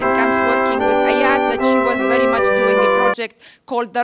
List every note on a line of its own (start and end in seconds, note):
0.00 0.80 C4
0.00 0.78 E4
0.00 1.97 G4
0.00 0.80 C5
0.78 1.59 B3
0.78 1.57 D4
0.78 1.59 G5
1.59 2.37 C4
1.59 1.99 C4
1.59 2.37 E5
1.99 2.75 G4
1.99 2.36 C5
2.36 3.14 G3
2.36 3.14 B4
2.36 3.14 D5
2.75 3.14 F4